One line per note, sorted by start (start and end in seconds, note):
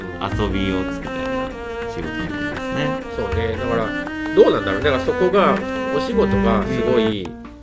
0.00 0.24 F4
0.28 0.51 D#4
0.51 1.02 C#4
1.04 1.51 C4
1.51 2.02 A#3
2.04 2.30 D#4
2.30 2.55 D4
2.55 3.02 C4
3.02 3.52 A#3
3.56 3.82 C4
3.82 4.06 D4
4.06 4.57 D#4
4.58 4.82 D4
4.82 5.07 C4
5.07 5.33 B3
5.35 5.60 G3
5.60 6.11 C4
6.11 6.62 G3
6.63 7.13 A3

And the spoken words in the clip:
ん。遊びをつみたいな仕事になりますね。そうね。だからどうなんだろうね。だからそこがお仕事がすごい、